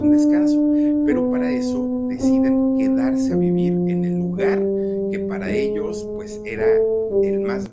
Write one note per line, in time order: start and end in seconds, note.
0.00 1.09 D4
1.09 2.18 B3
2.20 3.29 C4
3.29 4.36 F3
4.36 5.45 G3
5.47 6.57 G#3
6.57 7.10 A3
7.10 7.65 G3